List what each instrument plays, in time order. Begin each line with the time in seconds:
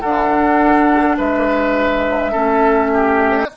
0.00 bassoon D4, clarinet D4, oboe A4, flute F#5
1.17 bassoon G#3, oboe B4, flute E5
2.31 bassoon A3, clarinet C#4, oboe A4
2.93 oboe G4